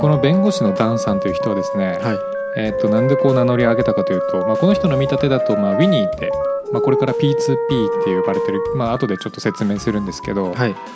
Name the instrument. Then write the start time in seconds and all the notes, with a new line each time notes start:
horn
0.00 C#5
2.68 C5
3.54 C#5
5.28 D#5
6.17 C#5
6.64 G#4
7.05 A#4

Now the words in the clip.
この弁護士のダンさんという人はですね、はい。えー、となんでこう名乗り上げたかというと、まあ、この人の見立てだと、まあ、ウィニーって、まあ、これから P2P って呼ばれてる、まあ後でちょっと説明するんですけど、はい。